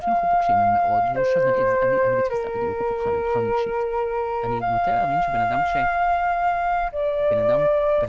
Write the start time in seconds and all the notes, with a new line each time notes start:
0.00 F5
1.15 C5
2.29 A#4
4.60 F5
6.92 D5